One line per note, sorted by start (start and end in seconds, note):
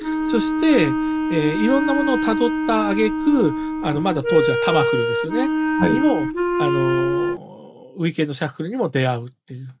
0.00 4.21 D#4
4.22 5.27 A#4
5.27 6.32 D#4
6.33 7.37 F4